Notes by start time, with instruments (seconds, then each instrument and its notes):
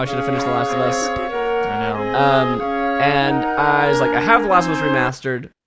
0.00 bassoon C#4, clarinet G#4, oboe C#5, flute F5
0.67 bassoon C4
1.28 bassoon A#3, clarinet A#4, flute F#5
1.92 bassoon C4, clarinet G#4, oboe D#5, flute G#5
2.58 bassoon C#4, oboe C#5, flute F5
3.20 bassoon D#4, clarinet D#4, oboe A#4, flute F#5
3.84 bassoon A#3, clarinet D4, flute G#5
4.46 bassoon C4, clarinet D#4, oboe C5